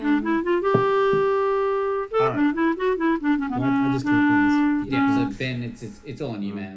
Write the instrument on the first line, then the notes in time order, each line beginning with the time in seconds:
clarinet
0.00 D4
0.22 E4
0.43 F4
0.61 G4
2.10 A4
2.32 D4
2.53 E4
2.76 F#4
2.97 E4
3.20 D4
3.38 C#4
3.49 B3
3.58 C#4
4.03 D4
4.87 C#4